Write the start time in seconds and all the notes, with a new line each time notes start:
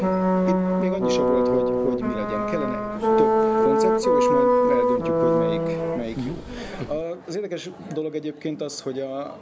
0.00 F#3
0.98 B2
2.00 G#3
3.00 A3
4.01 B3
4.98 E3